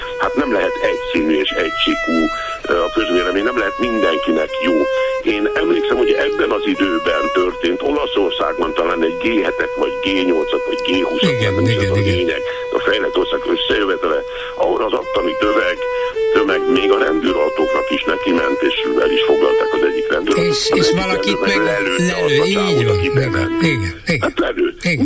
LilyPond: \new Staff \with { instrumentName = "violin" } { \time 4/4 \tempo 4 = 80 b'2 e''4. dis''8~ | dis''8 cis''4. c''4 gis'4~ | gis'4 cis''4 b'2~ | b'1~ |
b'1 | c''4 b'8 a'8 g'4 c''4 | b'4 a'2 gis'8 a'8 | b'4. a'8 gis'4 e'4 | }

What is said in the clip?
Hát nem lehet egyszínű és egysikú a közvélemény, nem lehet mindenkinek jó. Én emlékszem, hogy ebben az időben történt Olaszországban talán egy G7-ek, vagy G8-ak, vagy G20-ak, nem igen, is az igen. a lényeg, a fejlett ország összejövetele, ahol az attani töveg tömeg még a rendőrautóknak is neki ment, és el is foglalták az egyik rendőrautót. És, és valakit meg lelőtte lelő, azt a csávot, aki bement. Igen, igen. Hát lelőtt. Igen.